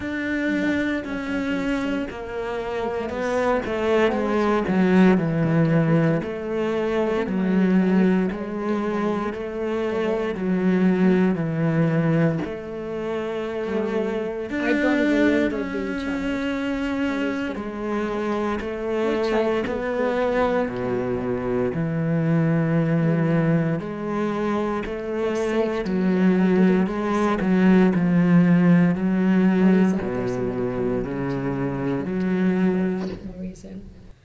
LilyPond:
\new Staff \with { instrumentName = "cello" } { \time 4/4 \tempo 4 = 58 d'4 cis'4 ais4 b8 a8 | gis8 fis8 e4 a4 fis4 | gis4 a4 fis4 e4 | a2 d'4 cis'4~ |
cis'4 gis4 a4 b4 | b,4 e2 gis4 | a4 fis4 gis8 fis8 f4 | fis4 b,4 cis4 fis4 | }